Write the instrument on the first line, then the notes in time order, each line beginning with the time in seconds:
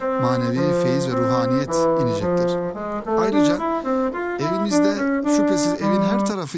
bassoon
0.00 C4
0.55 F3
1.10 C4
1.66 E3
2.20 F3
2.74 G#3
3.05 A3
3.31 D4
3.58 E4
3.83 C4
4.12 F4
4.40 E4
4.69 D4
4.95 C#4
5.23 D4
5.80 G3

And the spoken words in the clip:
manevi feyiz ve ruhaniyet inecektir. Ayrıca evimizde şüphesiz evin her tarafı